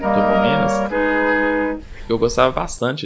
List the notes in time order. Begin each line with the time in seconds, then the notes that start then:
0.00 G3 A#3 A#4 D#5
0.44 C#5
0.89 G#3 D#4 G#4 B4